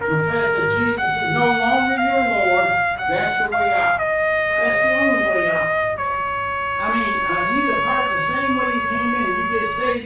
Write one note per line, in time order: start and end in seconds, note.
0.00 0.97 A#4
0.97 1.97 F#5
1.97 2.97 F5
2.98 3.48 F#5
3.51 3.98 F5
3.98 5.97 D#5
5.97 9.97 C#5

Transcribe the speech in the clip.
confess that Jesus is no longer your Lord, that's the way out. That's the only way out. I mean, uh, you depart the same way you came in. You get saved